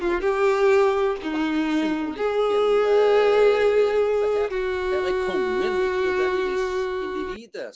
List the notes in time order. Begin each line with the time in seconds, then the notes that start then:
0.00 F4
0.21 G4
1.23 D#4
2.16 G#4
4.50 F#4